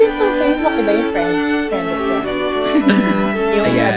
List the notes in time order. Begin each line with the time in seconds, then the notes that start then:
0.00 B3 D4 B4 G5
0.57 C#4 E4 A4
1.13 D4 F#5
1.68 A3 C#4 E5
1.97 G4
2.23 B3 D4 F#4 D5
2.53 A3
2.80 G3 B4 E5
3.33 A3 C#4 A4
3.64 E4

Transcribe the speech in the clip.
din sa Facebook, di ba, yung friends. Friend of friends. yung Ayan.